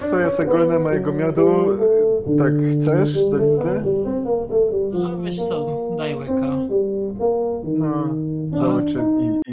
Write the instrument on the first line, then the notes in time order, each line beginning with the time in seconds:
tuba
0.00 D4
0.22 C#4
0.47 B3
0.90 F#3
1.35 G3
1.78 A3
2.26 D3
3.13 G3
3.37 A3
3.57 B3
3.84 G3
4.05 C4
4.25 A#3
4.50 A3
4.71 G3
4.93 F3
5.37 A#3
6.27 C4
6.69 G3
7.19 A#3
7.63 D#3
8.52 D4
8.98 D#4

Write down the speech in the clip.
co, jest ogólne mojego miodu. Tak, chcesz do Lindy? No wiesz co, daj łyka. No, za łyczym i, i,